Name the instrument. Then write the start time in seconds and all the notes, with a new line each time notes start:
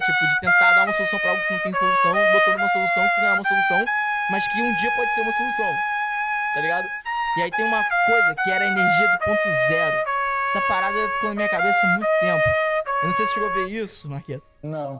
trumpet
0.00 F#5
0.45 F5
0.86 D#5
1.72 C#5
2.13 D#5
2.57 F5
3.43 G5
3.85 G#5
7.04 A#5
7.51 G#5
7.90 F5
8.36 F#5
8.76 F5
9.20 D#5
10.05 C#5
11.36 D#5
11.57 F5
12.01 D#5
12.85 C#5